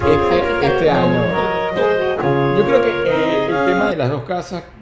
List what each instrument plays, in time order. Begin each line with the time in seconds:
0.00 double bass C#4, saxophone F4, clarinet G#4 C#5
0.19 double bass C4
0.42 double bass A#3, clarinet A#4
0.64 saxophone F#4, clarinet C5
0.84 double bass F3, saxophone G#4
0.91 clarinet C#5
1.30 double bass F#3, saxophone A#4, clarinet D#5
1.73 double bass G#3, saxophone G#4, clarinet C5
1.96 saxophone F#4
2.17 double bass C#3, saxophone F4, clarinet G#4 C#5
2.64 double bass A#3, clarinet A#4
3.06 double bass C4, saxophone D#4, clarinet D#5
3.28 clarinet G#4
3.49 saxophone C#4, double bass C#4, clarinet F5
3.74 saxophone C4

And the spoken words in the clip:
Este- salpica este todo, año todo, todo de agua. Yo creo que eh, el tema de las dos casas